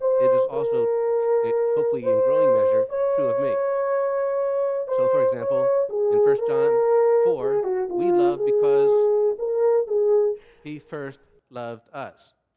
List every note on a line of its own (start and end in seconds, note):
0.00 0.50 C5
0.52 2.02 A#4
2.02 2.89 C5
2.89 4.87 C#5
4.87 5.37 C5
5.38 5.88 C#5
5.89 6.38 G#4
6.38 7.38 A#4
7.39 7.63 G#4
7.63 7.88 F#4
7.89 8.35 F4
8.35 9.35 G#4
9.38 9.87 A#4
9.87 10.37 G#4